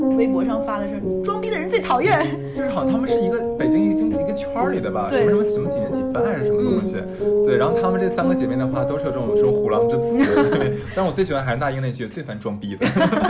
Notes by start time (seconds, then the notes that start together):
0.00 C4
0.49 C#4
1.03 F#3
2.04 C#3
2.55 C#4
2.79 C4
3.07 A#3
3.59 D#4
4.11 C#4
4.59 F#3
5.12 G#3
5.64 C#4
5.90 C4
6.15 A#3
6.38 G#3
6.67 F#3
7.19 G#3
7.68 A#3
8.21 C4
8.72 C#4
9.26 G#3
9.73 A#3
10.25 G#3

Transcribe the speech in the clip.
微博上发的是装逼的人最讨厌，就是好像他们是一个北京一个经一个圈里的吧，什么什么什么几年几班还是什么东西。对，然后她们这三个姐妹的话，都是有这种这种虎狼之词。对，但我最喜欢还是那英那句最烦装逼的。